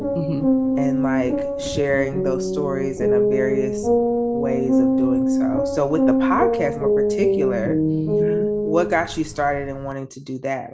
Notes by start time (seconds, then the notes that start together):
0.00 C#4
0.41 C4
1.28 C#4
2.12 F#3
2.98 G#3
3.83 A#3
4.67 C4
5.53 C#4
5.95 C4
6.38 A#3
6.80 G#3
7.21 G3
7.64 D#3
8.06 G#3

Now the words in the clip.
mm-hmm. and like sharing those stories in a various ways of doing so. So with the podcast more particular, mm-hmm. what got you started in wanting to do that?